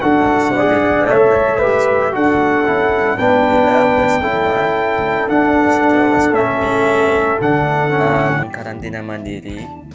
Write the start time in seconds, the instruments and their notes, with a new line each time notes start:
0.00 tuba D4, trombone F#4, horn A4, trumpet F#5
0.56 trombone G#4, horn D5
1.05 tuba A3, trombone A4, horn C#5, trumpet E5
1.58 trombone G4, horn B4
2.11 tuba D4, trombone F#4, horn A4, trumpet F#5
2.65 tuba C#4, trombone E4
3.18 tuba B3, trombone D4, horn B4, trumpet G5
4.20 tuba C#4, trombone E4, horn A4
5.28 tuba D4, trombone D4, trumpet F#5
6.32 tuba A3, trombone C#4, trumpet E5
7.40 tuba D3, trombone D4, trumpet F#5
7.89 trombone C#4